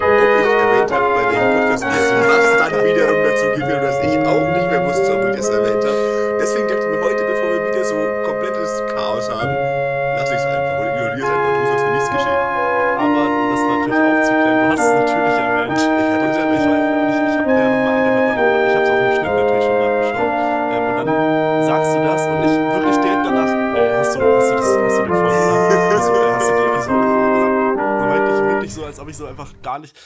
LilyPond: <<
  \new Staff \with { instrumentName = "trumpet" } { \time 4/4 \tempo 4 = 67 dis''4 f''4 fis''8 f''8 dis''4 | f''2 dis''2~ | dis''2~ dis''8 f''4.~ | f''8 gis''2 ais''4 g''8~ |
g''8 f''4 g''2 gis''8~ | gis''8 g''4 f''2 g''8~ | g''2. f''8 dis''8 | d''8 dis''8 d''4 c''4 ais'4 | }
  \new Staff \with { instrumentName = "horn" } { \time 4/4 b'8 ais'8 gis'4 ais'4 c''4 | cis''2 c''2~ | c''2~ c''8 cis''4.~ | cis''8 gis'4 cis''8 b'8 ais'4.~ |
ais'2.~ ais'8 c''8~ | c''8 g'4 c''4 ais'4.~ | ais'2 dis''8 d''8 c''8 ais'8 | a'4 ais'4 g'2 | }
  \new Staff \with { instrumentName = "trombone" } { \time 4/4 gis'8 fis'8 f'8 dis'8 cis'4 gis'4~ | gis'1~ | gis'1~ | gis'8 f'2. dis'8~ |
dis'8 d'4 dis'2~ dis'8~ | dis'2~ dis'8 d'4 dis'8~ | dis'4. f'8 g'4 c'4 | f'2 dis'4 d'4 | }
  \new Staff \with { instrumentName = "tuba" } { \time 4/4 gis4 cis'8 c'8 ais4 gis4 | cis8 dis8 f8 g8 gis2~ | gis2~ gis8 cis4.~ | cis4. cis'4 d'4 dis'8~ |
dis'8 ais4 dis'4 d'4 c'8~ | c'8 ais4 gis4 ais4 dis8~ | dis4 dis'8 d'8 c'8 ais8 a8 g8 | f4 ais4 c'4 g4 | }
>>